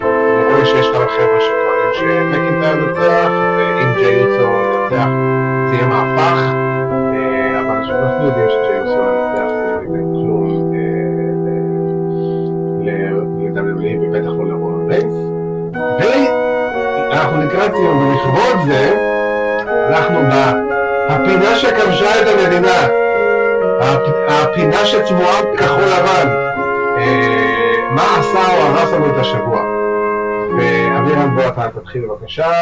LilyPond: <<
  \new Staff \with { instrumentName = "trumpet" } { \time 4/4 \tempo 4 = 61 a'4 c''2 d''4~ | d''4 c''2 e''4 | fis''2 e''2~ | e''1 |
fis''2 ais''4 gis''4 | fis''4 f''4 fis''4 f''4 | dis''2 f''4. cis''8~ | cis''2 c''4 cis''4 | }
  \new Staff \with { instrumentName = "horn" } { \time 4/4 e'4 a'8 b'8 c''2 | b'4 g'2. | c''4 b'8 a'8 g'2~ | g'2 gis'2 |
b'4 cis''2 c''4 | dis''4 cis''4. c''8 cis''4~ | cis''4 c''4 cis''4 gis'4 | ais'2 gis'2 | }
  \new Staff \with { instrumentName = "trombone" } { \time 4/4 c'4 e'4 g'4 a'4 | g'8 f'8 e'2.~ | e'4 dis'4 b2~ | b1 |
dis'4 fis'4 f'4 dis'4 | gis'2 fis'8 gis'8 ais'4~ | ais'4 gis'2 f'4~ | f'4 dis'2 cis'4 | }
  \new Staff \with { instrumentName = "tuba" } { \time 4/4 a2 e4 f4 | g4 c2 c'4 | b8 a8 b4 e2~ | e1 |
b4 ais4 gis8 fis8 gis4 | ais8 c'8 cis'8 c'8 ais4. gis8 | fis4 gis4 cis4 cis'8 c'8 | ais8 gis8 g4 gis4 f4 | }
>>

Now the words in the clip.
אני רואה שיש כמה חבר'ה שטוענים שמקינטייר ינצח, ואם ג'יי יוסו ינצח זה יהיה מהפך, אה, אבל אנחנו יודעים שג'יי יוסו ינצח, זה לא ייתן כלום אה, ל-WWE ובטח לא לרומן ריינס. ואנחנו לקראת סיום, ולכבוד זה, אנחנו בפינה שכבשה את המדינה, הפ- הפינה שצבועה בכחול לבן. אה, מה עשה או הרס לנו את השבוע? ואבירן, בוא אתה תתחיל בבקשה.